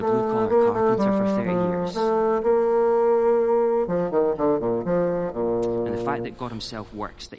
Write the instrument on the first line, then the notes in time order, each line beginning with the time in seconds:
bassoon
0.00 A3
0.48 A#3
0.73 A3
0.96 G3
1.44 F3
1.93 A3
2.42 A#3
3.87 F3
4.10 D#3
4.37 D3
4.59 A#2
4.85 F3
5.32 A#2